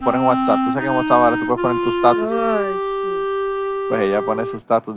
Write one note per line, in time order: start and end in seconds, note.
0.00 0.77 C4
0.77 1.54 D#4
1.54 2.28 F4
2.28 4.58 G4